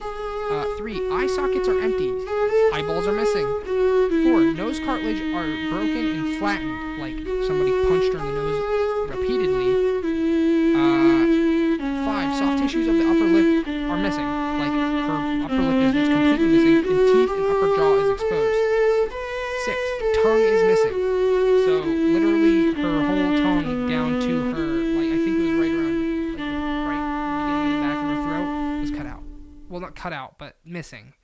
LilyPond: \new Staff \with { instrumentName = "viola" } { \time 4/4 \tempo 4 = 66 gis'4 fis'4. gis'16 a'16 gis'4 | fis'8 e'8 dis'2. | fis'4 gis'4 fis'4 e'4~ | e'4 cis'4 e'4 d'4~ |
d'4 c'8 d'8 e'8 fis'8 g'4 | a'4 b'4 a'4 fis'4 | e'4 d'4 b4 e'4~ | e'4 d'2. | }